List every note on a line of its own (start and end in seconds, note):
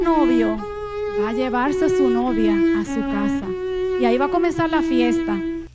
0.01 0.57 E4
0.58 1.66 G#4
1.66 2.22 F#4
2.28 2.84 E4
2.85 3.42 C#4
3.42 4.54 F#4
4.54 5.67 E4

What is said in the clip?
novio va a llevarse a su novia a su casa. Y ahí va a comenzar la fiesta.